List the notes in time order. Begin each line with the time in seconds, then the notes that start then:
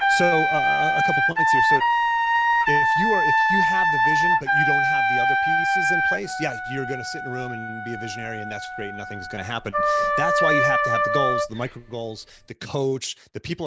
0.00 G5
1.35 A5
1.80 A#5
2.65 A5
4.45 G5
6.22 F#5
9.72 D5